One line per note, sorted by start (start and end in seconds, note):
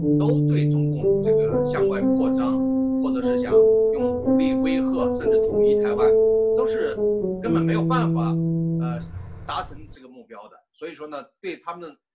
0.00 0.99 D3
1.01 1.24 G3
1.24 1.49 A3
1.51 1.76 B3
1.76 2.00 G3
2.00 3.22 C4
3.22 3.47 B3
3.49 3.97 A3
3.97 4.22 B3
4.25 4.97 C4
4.97 5.22 B3
5.24 5.48 A3
5.51 5.97 G#3
5.97 6.96 A3
6.96 7.21 G#3
7.21 7.45 F#3
7.45 8.94 E3